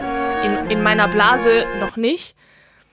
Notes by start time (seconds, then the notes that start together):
0.00 A#3 C#4 C#5 F#5
0.33 D#4
0.64 F3 F4 C5 G#5
1.27 A#3 C#5
1.61 C5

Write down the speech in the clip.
in, in meiner Blase noch nicht.